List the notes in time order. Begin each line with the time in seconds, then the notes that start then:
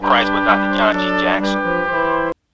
0.00 G2 D4 G4 B4
0.47 G3
0.69 C5
0.91 F#3 A4 D5
1.38 G3 G4 B4
1.64 F3
1.86 E3 E4 C5